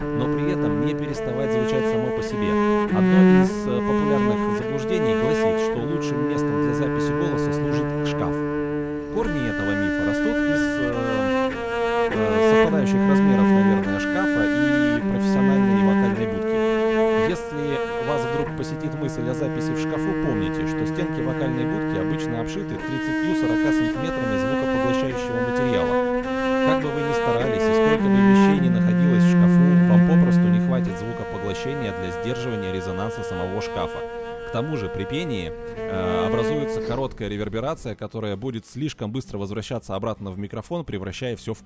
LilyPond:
\new Staff \with { instrumentName = "cello" } { \time 4/4 \tempo 4 = 52 d4 a4 gis8 fis8 gis4 | a4 d2. | d'4. c'8 ais8 a8 g4 | d'4 g4 a4 ais4 |
dis2.~ dis8. dis'16~ | dis'8. c'4 b4 c'8 ais8 a16~ | a16 g8 f2 ais4~ ais16~ | ais2. a4 | }